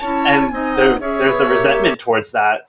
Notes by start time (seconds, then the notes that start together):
0.00 C#4 E4 C#5 A5
0.49 C4 D#4 D#5 G#5
0.73 F#5
0.99 C#4 G#4 C#5 E5
1.25 B3
1.47 A#3 G4